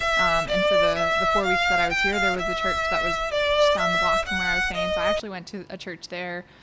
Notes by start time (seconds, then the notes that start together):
0.00 E5
0.47 D5
0.95 E5
1.43 F5
1.89 G5
2.12 F5
2.38 E5
3.31 D5
3.78 E5
4.26 F#5
4.74 D#5